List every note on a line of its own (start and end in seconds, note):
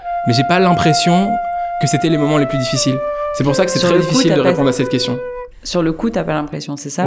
0.00 2.06 F5
2.06 2.74 E5
2.74 3.43 D5
3.47 4.12 C5
4.12 5.50 B4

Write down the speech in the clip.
Mais j'ai pas l'impression que c'était les moments les plus difficiles. C'est pour ça que c'est très coup, difficile de pas- répondre à cette question. sur le coup, t'as pas l'impression, c'est ça?